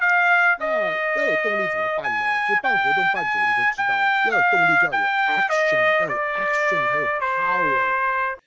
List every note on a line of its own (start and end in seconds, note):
0.00 0.58 F5
0.60 2.03 D#5
2.03 2.60 G#5
2.63 3.15 G5
3.15 3.73 G#5
3.77 4.31 G5
4.31 4.89 F5
4.91 5.49 G5
5.49 6.07 D#5
6.08 7.20 D5
7.20 8.35 C5